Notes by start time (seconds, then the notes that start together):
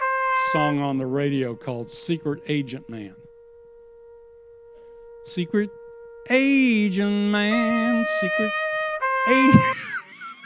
0.00 C5
0.75 A#4
7.50 D#5
9.01 C5